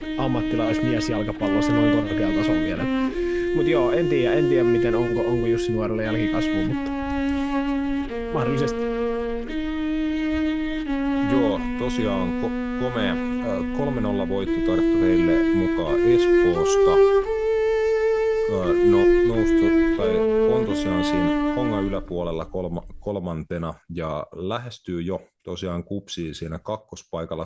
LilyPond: \new Staff \with { instrumentName = "viola" } { \time 4/4 \tempo 4 = 87 dis'2 d'4 dis'4 | c'8 f'2.~ f'8~ | f'8. dis'4 cis'2 ais16~ | ais4.~ ais16 dis'2 cis'16~ |
cis'8. b2.~ b16~ | b4 e'2 f'4 | g'4 a'2 f'4 | e'4 a4 d'2 | }